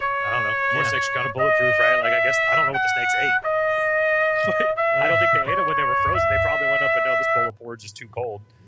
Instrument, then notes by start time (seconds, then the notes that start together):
trumpet
0.00 C#5
1.38 D#5
2.02 E5
2.73 F#5
3.43 D#5
4.76 E5
5.46 C#5
6.14 E5